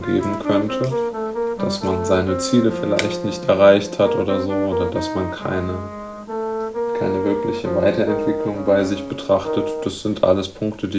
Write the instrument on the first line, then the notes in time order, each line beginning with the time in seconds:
bassoon
0.00 F4
0.19 E4
0.43 D4
0.67 C4
0.89 A#3
1.12 A3
1.33 A#3
1.57 G3
1.79 A3
2.26 C4
2.67 F3
4.02 A#3
4.27 C4
4.47 D4
4.70 A#3
4.92 D#4
5.39 G#3
6.26 A3
6.73 A#3
7.63 F3
8.04 D#3
8.52 C#3
9.43 D#3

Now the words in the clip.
geben könnte, dass man seine Ziele vielleicht nicht erreicht hat oder so, oder dass man keine keine wirkliche Weiterentwicklung bei sich betrachtet. Das sind alles Punkte, die